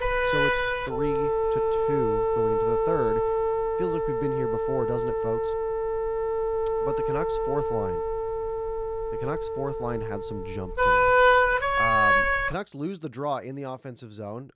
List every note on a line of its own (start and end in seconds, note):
0.00 0.89 B4
0.89 10.74 A4
10.77 11.61 B4
11.61 12.50 C#5